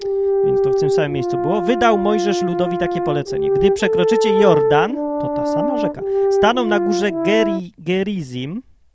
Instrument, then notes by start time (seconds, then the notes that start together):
horn
0.00 G4
1.06 F4
3.26 G4
3.78 A4
4.87 D4
5.97 G4
6.53 F4
7.06 E4